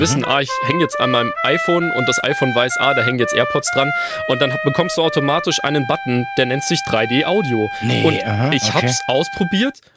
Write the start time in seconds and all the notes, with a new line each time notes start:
0.00 A4
0.21 B4
0.48 C5
0.91 D5
1.35 E5
1.80 F5
2.28 G5
2.69 F5
3.18 D5
3.65 F5
4.09 D#5
5.02 D5
5.49 G5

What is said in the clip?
wissen, ah, ich hänge jetzt an meinem iPhone und das iPhone weiß, ah, da hängen jetzt AirPods dran und dann bekommst du automatisch einen Button, der nennt sich 3D Audio. Nee, und aha, ich okay. hab's ausprobiert